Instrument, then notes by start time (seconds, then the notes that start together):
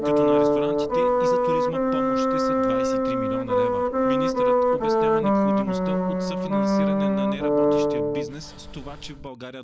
bassoon
0.00 D3
0.89 B3
1.71 C4
3.47 B3
3.92 C4
4.33 B3
4.79 A3
5.21 G3
5.65 F#3
6.48 G3
7.38 D3